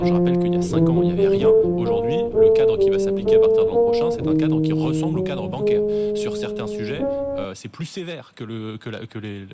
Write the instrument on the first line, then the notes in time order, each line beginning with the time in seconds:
tuba
0.00 F3
0.71 E3
0.94 F3
1.16 G3
1.41 A3
1.63 F3
1.85 A#3
2.33 A3
2.76 G3
3.24 A3
3.72 A#3
4.21 D#3
5.13 F#3
5.58 G#3
6.99 C#4